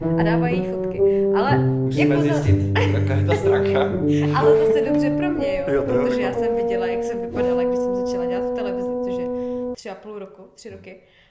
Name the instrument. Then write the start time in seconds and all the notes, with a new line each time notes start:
tuba
0.00 E3
0.50 F#3
0.97 G3
1.49 C3
1.94 D3
2.44 G2
3.41 G3
3.91 F#3
4.00 D3
4.41 A3
4.86 D4
5.37 C#4
5.86 B3
6.34 A#3
7.34 B3